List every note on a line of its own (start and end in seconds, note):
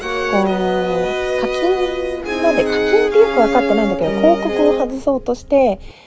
0.00 0.45 A#3
0.00 2.24 F#4
0.00 0.46 C#5
0.00 0.44 F#5
0.45 2.24 B3
0.45 2.22 B4
0.45 2.23 D#5
2.22 3.11 C4
2.22 3.13 D#4
2.22 4.00 G#4
2.22 2.65 G#5
2.65 3.10 F#5
3.11 3.99 C#4
3.11 4.45 C#4
3.11 3.99 F5
4.01 4.46 G3
4.01 4.45 A#4
4.01 4.91 D#5
4.45 4.90 G#3
4.45 4.90 C4
4.45 4.89 G#4